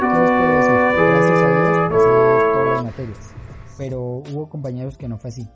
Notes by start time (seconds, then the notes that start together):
0.00 B3 F#4 B4 D5
0.95 E3 G#4
1.88 A3 E4 A4 C#5